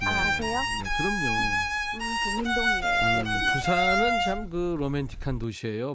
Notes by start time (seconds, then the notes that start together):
0.00 G5
0.41 A#5
0.84 G#5
1.99 A#5
2.45 F#5
2.82 F5
3.25 F#5
3.63 F5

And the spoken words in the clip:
아, 아세요? 네, 그럼요. 음, 부민동이에요. 음, 부산은 참 그 로맨틱한 도시예요.